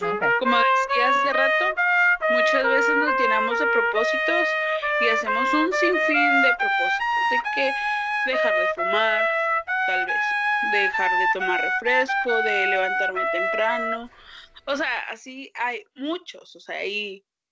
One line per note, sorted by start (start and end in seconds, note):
0.01 0.21 G#4
0.21 0.42 A#4
0.45 0.88 C5
0.88 1.31 C#5
1.31 1.75 D#5
1.76 2.20 F5
2.20 2.63 D#5
2.63 3.06 A#4
3.06 3.50 C5
3.50 3.94 A#4
3.94 4.81 D#5
4.81 5.25 D5
5.26 5.70 C5
5.71 5.92 D5
5.92 6.13 D#5
6.13 6.57 F5
6.58 6.99 G5
6.99 7.43 A#5
7.44 8.31 G#5
8.32 8.76 D#5
8.77 9.65 E5
9.66 10.07 F#5
10.07 10.92 G#5
10.92 11.36 A5
11.38 11.82 F#5
11.84 12.06 A5
12.07 12.27 G5
12.27 13.14 F#5
13.15 14.02 E5